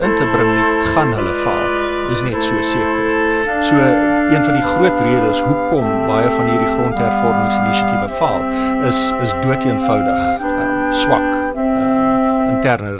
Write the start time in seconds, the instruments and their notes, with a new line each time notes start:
0.01 bassoon A3, clarinet E4, oboe A4, flute C5
1.14 bassoon G#3, clarinet F4, oboe B4, flute D5
2.30 bassoon A3, clarinet E4, oboe A4, flute C5
3.44 clarinet D4, bassoon D4, flute F5
4.60 bassoon B3, oboe G4
5.75 bassoon A3, clarinet C4, flute E5
6.91 bassoon G3, clarinet B3, flute F5
8.06 clarinet C4, bassoon C4, flute E5
9.80 flute F5
10.38 bassoon B3, clarinet D4, flute G5
11.53 clarinet C4, bassoon C4, flute E5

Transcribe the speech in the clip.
in te bring nie, gaan hulle faal. Dis net so seker. So een van die groot redes hoekom baie van hierdie grondhervormingsinisiatiewe faal is is doeteenvoudig um, swak um, interne